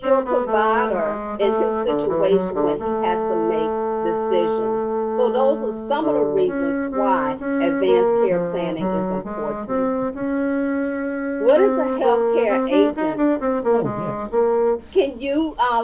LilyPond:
\new Staff \with { instrumentName = "bassoon" } { \time 4/4 \tempo 4 = 130 c'8 b8 a4 gis4 a4 | d8 e8 fis8 d8 a2~ | a1~ | a4 d4 cis'4 c'4 |
cis'4 ais4 f4 fis4 | gis4 c'4 cis'2~ | cis'4 c'4 ais4 c'8 d'8 | dis'8 d'8 c'8 ais8 gis4 ais4 | }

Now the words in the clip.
your provider in his situation when he has to make decisions. So those are some of the reasons why advanced care planning is important. What is a healthcare agent? Oh, yes. Can you uh,